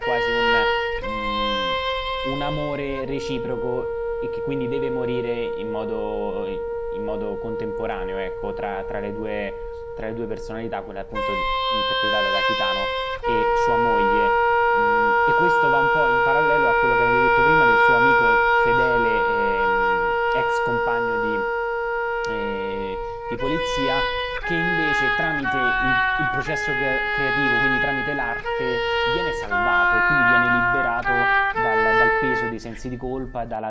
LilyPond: \new Staff \with { instrumentName = "oboe" } { \time 4/4 \tempo 4 = 59 ais'4 c''2 ais'4~ | ais'1~ | ais'2. c''4~ | c''4 ais'2.~ |
ais'1~ | ais'2. b'4 | gis'4 fis'4 gis'2 | ais'4 f'4. g'8 a'4 | }